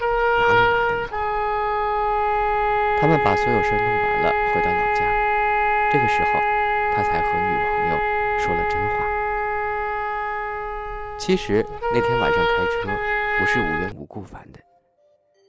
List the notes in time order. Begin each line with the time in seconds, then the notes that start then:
0.00 A#4
1.11 G#4
11.81 A#4
12.86 G#4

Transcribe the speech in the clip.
哪里来的呢？他们把所有事弄完了，回到老家。这个时候，他才和女朋友说了真话。其实那天晚上开车不是无缘无故翻的。